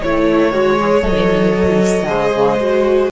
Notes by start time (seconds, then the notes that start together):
0.00 A3 E4 C#5
0.52 G#3 F#4
0.80 G#4
1.02 F#3 A4 D#5
2.06 G#3 G#4 C5
2.60 F#4